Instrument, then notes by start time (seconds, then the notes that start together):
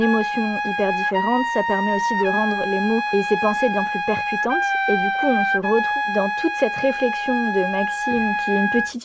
trumpet
0.00 G#5
1.14 A#5
2.24 G#5
4.49 G5
5.62 G#5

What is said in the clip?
émotion hyper différente. Ça permet aussi de rendre les mots et ses pensées bien plus percutantes. Et du coup, on se retrouve dans toute cette réflexion de Maxime, qui est une petite